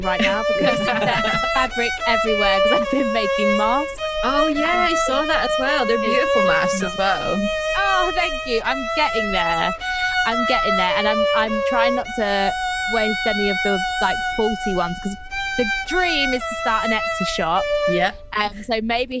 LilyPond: \new Staff \with { instrumentName = "violin" } { \time 4/4 \tempo 4 = 106 d''2 e''4 fis''8 e''8 | d''4 cis''2 dis''4 | e''4 dis''4 cis''2 | dis''2.~ dis''16 e''8.~ |
e''4~ e''16 fis''4 e''4 d''8.~ | d''16 cis''4 fis''2~ fis''8.~ | fis''2. g''4 | fis''4 e''2 d''4 | }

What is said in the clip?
right now because there's fabric everywhere because I've been making masks. Oh yeah, I saw that as well. They're beautiful masks as well. Oh, thank you. I'm getting there. I'm getting there, and I'm I'm trying not to waste any of the like faulty ones because the dream is to start an Etsy shop. Yeah. Um, so maybe